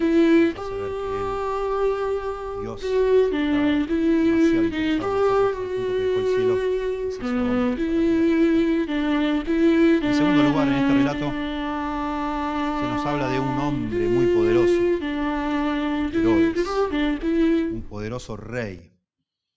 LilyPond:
\new Staff \with { instrumentName = "viola" } { \time 4/4 \tempo 4 = 108 e'4 g'2.~ | g'4 fis'4 d'4 e'4~ | e'8 dis'8 g'4 fis'2~ | fis'4 b4 e'2 |
d'4 e'4 d'4 cis'4 | d'1~ | d'4 f'2 d'4~ | d'4 e'8. f'16 g'8 d'8 e'4 | }